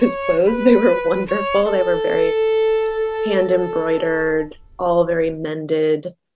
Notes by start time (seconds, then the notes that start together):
0.00 C#5
0.46 B4
1.27 C#5
1.65 A4